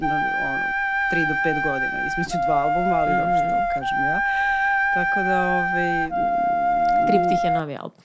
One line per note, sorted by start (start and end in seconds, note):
0.01 2.29 G5
2.29 3.80 F5
3.80 6.08 G5
6.09 7.59 F5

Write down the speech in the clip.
ono 3 do 5 godina između dva albuma, ali mm -hmm. dobro što kažem ja. Tako da, ovaj... Triptih je novi album.